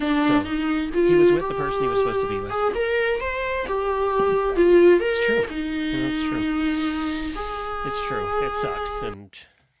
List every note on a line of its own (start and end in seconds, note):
0.00 0.44 D4
0.44 0.90 D#4
0.94 1.39 F4
1.39 2.50 G4
2.50 2.73 G#4
2.74 3.20 A#4
3.20 3.66 C5
3.67 4.56 G4
4.56 5.00 F4
5.00 5.45 A#4
5.50 7.33 D#4
7.35 9.14 G#4